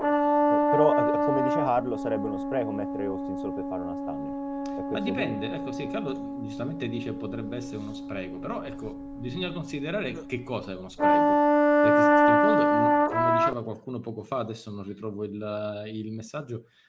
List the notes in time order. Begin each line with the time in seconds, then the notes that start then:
0.00 D4
1.69 C#4
10.99 D4
13.10 E4